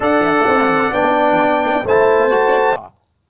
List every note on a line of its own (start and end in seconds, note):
0.00 0.44 D4
0.00 0.92 A4
0.00 1.85 D5
0.00 0.93 F#5
0.46 0.91 C4
0.91 1.84 B3
0.91 1.84 D4
0.91 1.85 G5
1.84 2.76 A3
1.84 2.30 E4
1.84 2.76 C5
1.84 2.76 A5
2.30 2.76 F#4